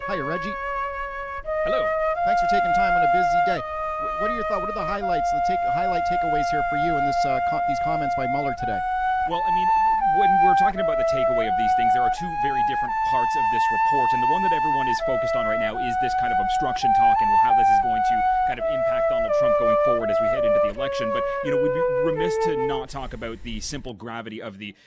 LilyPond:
\new Staff \with { instrumentName = "flute" } { \time 4/4 \tempo 4 = 84 cis''2 dis''4 f''4~ | f''4 dis''2 f''4~ | f''1 | fis''4 a''4 g''4 e''4 |
fis''4 gis''4 a''2~ | a''4 e''4 fis''4. g''8 | a''8 g''8 fis''4 e''4 d''4 | e''8 d''8 cis''4 b'4 a'4 | }